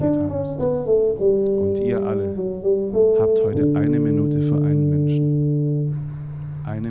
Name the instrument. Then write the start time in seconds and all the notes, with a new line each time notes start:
tuba
0.00 D4
0.28 C#4
0.59 B3
0.86 A3
1.19 G3
2.36 F#3
2.63 G3
2.93 A3
3.54 D3